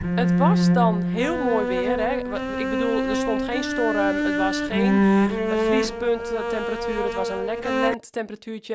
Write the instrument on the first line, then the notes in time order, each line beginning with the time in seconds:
cello
0.02 F3
1.19 B3
2.35 C4
3.51 D4
4.71 G3
5.29 A3
5.87 A#3
7.63 C4